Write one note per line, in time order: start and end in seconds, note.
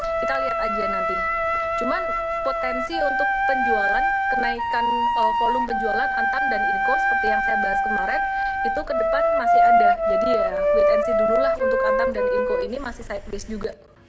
0.00 2.89 E5
2.91 4.56 G5
4.57 5.67 A#5
5.68 8.85 G5
8.86 9.39 E5
9.39 9.94 F5
9.95 10.50 E5
10.50 11.01 D5
11.01 11.56 E5
11.58 12.13 C5
12.15 12.70 B4